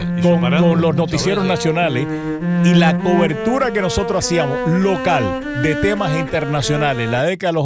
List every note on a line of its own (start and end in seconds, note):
0.00 1.18 F3
1.23 1.81 A#3
1.81 2.40 D#3
2.40 2.99 F3
2.99 3.29 G3
3.30 3.60 A3
3.62 4.21 A#3
4.21 4.81 B3
4.82 5.42 C4
5.42 5.97 D4
5.97 6.27 C4
6.29 6.59 A#3
6.62 6.88 A3
6.88 7.18 A#3